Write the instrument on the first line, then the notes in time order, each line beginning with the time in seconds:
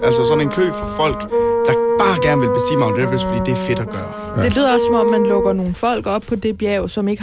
bassoon
0.00 A#3
0.42 G#3
1.29 A#3
2.13 B3
2.99 F#3
3.85 G#3
4.68 A#3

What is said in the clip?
Altså sådan en kø for folk, der bare gerne vil bestige Mount Everest, fordi det er fedt at gøre. Ja. Det lyder også, som om man lukker nogle folk op på det bjerg, som ikke